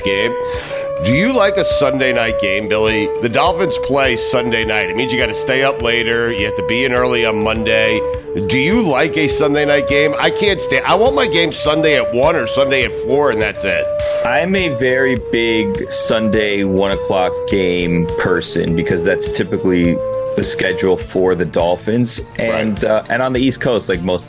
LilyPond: \new Staff \with { instrumentName = "horn" } { \time 4/4 \tempo 4 = 91 b'4 cis''4 d''4 cis''4 | a'4 b'4 a'2~ | a'4. b'4 a'4 b'8~ | b'8 a'4 gis'4 cis''4 a'8 |
b'8 a'4 d''4 cis''4 a'8~ | a'8 d''4. cis''8 b'8 ais'4 | cis''4 b'2 ais'4 | gis'4. ais'8 c''4 ais'4 | }